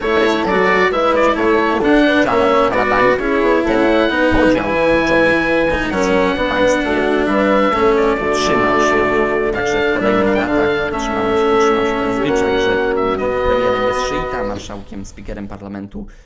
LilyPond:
<<
  \new Staff \with { instrumentName = "oboe" } { \time 4/4 \tempo 4 = 132 cis''4 d''4 e''8 d''8 cis''4 | fis''4 e''4 d''4 cis''4 | fis''2 gis''2~ | gis''4 fis''2. |
e''4. d''2~ d''8~ | d''4 f''4 e''8 f''16 g''16 f''4 | e''2. fis''4~ | fis''8 e''8 dis''2. | }
  \new Staff \with { instrumentName = "horn" } { \time 4/4 a'2 b'4 a'4~ | a'8 b'8 cis''4 b'4 gis'4 | cis''4 b'2.~ | b'4 ais'4 b'4 fis'4 |
b'4 a'4 fis'2~ | fis'4 a'4 ais'4 a'4~ | a'2~ a'8. g'16 fis'4~ | fis'1 | }
  \new Staff \with { instrumentName = "cello" } { \time 4/4 e'4 fis'4 e'2 | d'4 cis'4 fis'4 e'4~ | e'4 dis'4 e'2~ | e'8 dis'8 cis'4 d'2~ |
d'4 cis'4 a2~ | a4 d'2. | cis'1~ | cis'4 b2. | }
  \new Staff \with { instrumentName = "bassoon" } { \time 4/4 a4 fis4 gis4 a4 | d'4 ais4 b4 cis'8 b8 | a4 b4 e2~ | e4 fis4 b4 a4 |
g4 a4 d2~ | d2 g4 d4 | a2. ais4~ | ais4 b2. | }
>>